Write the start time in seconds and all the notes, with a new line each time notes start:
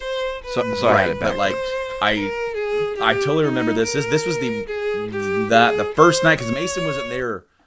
0.00 C5
0.43 B4
1.28 C5
2.15 A#4
2.54 G#4
2.96 G4
3.43 D#4
3.81 A#4
4.66 G#4
5.12 G4
5.52 G#4
5.97 C5
6.36 C#5